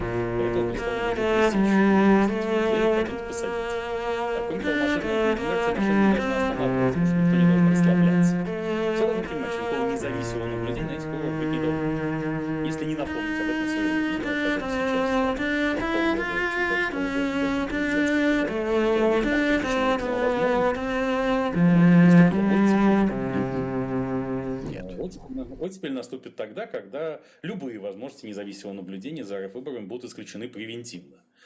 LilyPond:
\new Staff \with { instrumentName = "cello" } { \time 4/4 \tempo 4 = 78 ais,4 ais8 a8 g4 a4 | ais2 d'8 a8 ais8 g8 | c'8 c8 f2 a4 | ais4 ais,4 dis2~ |
dis4 dis'4. d'8 c'4 | d'8 e'8 f'4 cis'4 d'4 | a4 d'8 c'8 b4 c'4 | f4 g4 c2 | }